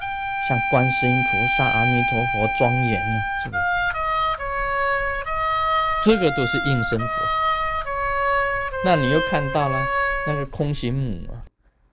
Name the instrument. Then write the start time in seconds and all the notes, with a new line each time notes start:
oboe
0.00 G5
3.52 F5
3.93 D#5
4.38 C#5
5.25 D#5
6.08 F5
6.98 D#5
7.85 C#5
8.71 C5
9.58 C#5